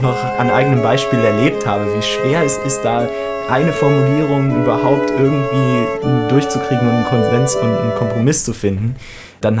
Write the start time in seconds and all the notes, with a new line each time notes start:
0.00 G#3 G#4 C5 F#5
0.75 C#4 C#5 E5
1.49 G#3 C5 D#5
2.97 C#4 C#5
3.03 E5
3.73 A3 A4
4.46 D4 G#4 B4
5.24 C#4 A4 C#5
6.00 D4 D5 F#5
6.38 C#4
6.75 B3 D4
7.13 A3 B4
7.50 G3 E5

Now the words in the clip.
noch an eigenem Beispiel erlebt habe, wie schwer es ist, da eine Formulierung überhaupt irgendwie durchzukriegen und einen Konsens und einen Kompromiss zu finden, dann